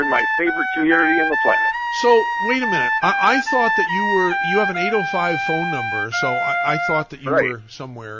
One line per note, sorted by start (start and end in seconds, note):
0.00 0.43 A5
0.45 0.87 F#5
0.89 1.31 G5
1.31 1.73 A5
1.73 2.58 A#5
2.60 3.01 A5
3.01 3.44 G5
3.45 3.88 A5
3.88 4.30 A#5
4.30 4.72 G5
4.73 4.92 F5
4.92 6.10 G5
6.11 7.08 F5